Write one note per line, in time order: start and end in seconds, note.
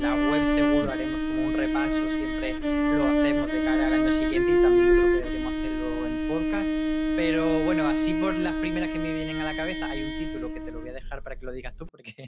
0.00 0.87 D4
0.87 2.61 D#4
2.61 3.47 D4
3.47 4.33 D#4
4.33 5.20 F4
5.23 10.89 D#4